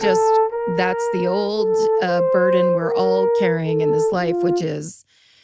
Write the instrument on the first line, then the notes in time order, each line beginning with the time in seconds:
horn
0.00 A4
0.50 A#4
1.56 A4
2.05 C5
2.81 A#4
3.64 A4
4.18 F4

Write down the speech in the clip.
just, that's the old uh, burden we're all carrying in this life, which is